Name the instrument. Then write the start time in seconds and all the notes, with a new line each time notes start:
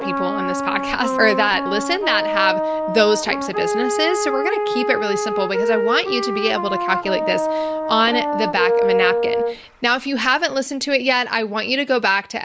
trombone
0.00 C#4
0.99 C4
1.52 C#4
2.01 D#4
3.29 C#4
3.53 G#4
5.52 A#4
6.05 G4
6.55 F4
7.04 D#4
8.09 D4
8.55 A#3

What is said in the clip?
people on this podcast or that listen that have those types of businesses. So we're going to keep it really simple because I want you to be able to calculate this on the back of a napkin. Now, if you haven't listened to it yet, I want you to go back to